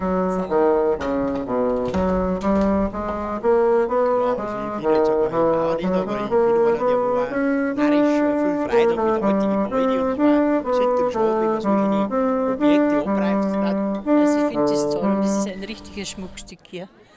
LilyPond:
\new Staff \with { instrumentName = "bassoon" } { \time 4/4 \tempo 4 = 124 fis4 dis4 cis4 b,4 | fis4 g4 gis4 ais4 | b4 gis4 dis4 e4 | fis8 gis8 ais4 b4 cis'4 |
d'2 ais8 a8 g4 | c'4 d'4 b4 a4 | g4 c'4 d'4 g4~ | g4 d'4 d4 g4 | }